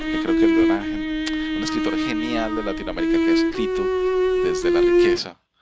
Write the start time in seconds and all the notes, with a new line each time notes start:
0.00 D#4
0.26 E4
0.79 D#4
2.97 E4
3.54 F#4
4.61 F4